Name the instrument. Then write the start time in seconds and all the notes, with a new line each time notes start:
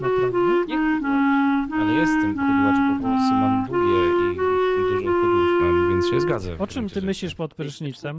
clarinet
0.00 F#4
0.31 F4
0.66 D#4
0.99 C#4
1.67 D#4
2.33 C#4
2.99 C4
3.70 F4
4.34 F#4
5.03 F4